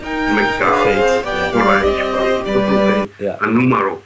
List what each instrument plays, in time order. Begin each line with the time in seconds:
0.00 cello D#4, viola D#4, violin A#4 G5
0.61 cello D4, viola G#4, violin B4 F5
0.93 cello C4, violin C5
1.23 cello B3, viola G4, violin D5 G5
1.52 cello G3, violin F5
1.83 cello C4, violin D#5
2.12 violin C5
2.45 cello G3, violin B4 D5